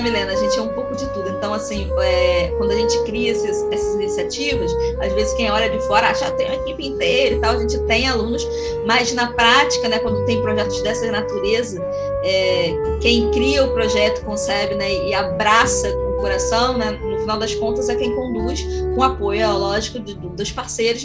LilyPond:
\new Staff \with { instrumentName = "horn" } { \time 4/4 \tempo 4 = 97 ais'8 c''8 cis''2 c''4 | ais'4 gis'2 ais'4 | c''2. gis'4~ | gis'4 ais'2 b'4~ |
b'2. cis''4 | b'8 a'8 gis'4 b'4 cis''4~ | cis''4 b'2~ b'8 a'8 | gis'4. f'8 fis'4 f'4 | }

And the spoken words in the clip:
Milena? A gente é um pouco de tudo. Então, assim, é, quando a gente cria esses, essas iniciativas, às vezes quem olha de fora acha que tem uma equipe inteira e tal, a gente tem alunos, mas na prática, né, quando tem projetos dessa natureza, é, quem cria o projeto, concebe né, e abraça com o coração, né, no final das contas, é quem conduz, com apoio, lógico, de, dos parceiros,